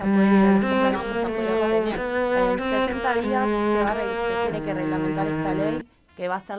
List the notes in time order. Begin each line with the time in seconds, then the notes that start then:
0.02 G3
0.61 C4
0.95 A#3
1.26 A3
1.96 B3
2.58 C4
2.91 A#3
3.23 G#3
3.88 A#3
4.50 D#3